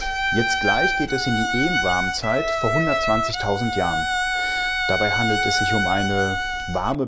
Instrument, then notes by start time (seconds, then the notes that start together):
violin
0.00 G5
1.07 F#5
2.22 E5
3.32 F#5